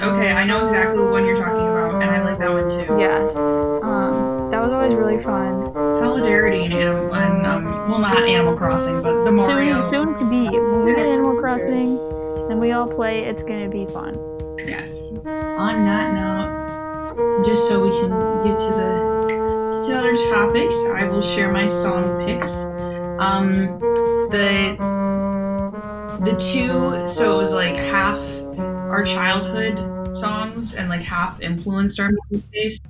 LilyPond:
\new Staff \with { instrumentName = "bassoon" } { \time 4/4 \tempo 4 = 63 g8 a8 ais8 a8 g8 f8 dis8 d8 | c4 ais,8 c8 d8 dis8 f8 g8 | gis8 ais8 c'8 ais8 gis4 ais4 | dis1 |
dis'2 ais4 a4~ | a4 ais4 f2~ | f4 ais8 gis8 g4 gis8 fis8 | f8 dis8 cis4 fis2 | }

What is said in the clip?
Okay, I know exactly what one you're talking about, and I like that one too. Yes. Um, that was always really fun. Solidarity and, anim- um, well, not Animal Crossing, but the Mario. Soon, soon to be. When we Yeah, get Animal. Crossing and we all play, it's gonna be fun. Yes. On that note, just so we can get to the get to the other topics, I will share my song picks. Um, the the two, so it was like half our childhood songs and like half influenced our music taste.